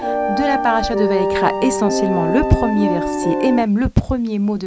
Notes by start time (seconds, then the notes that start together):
0.00 A#3 D4 D5 G5
0.91 G3 G4 A#5
1.82 C4 D#5 A5
2.73 D4 F#4 D5
3.21 C5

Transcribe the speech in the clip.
de la paracha de Vaikra, essentiellement le premier verset et même le premier mot de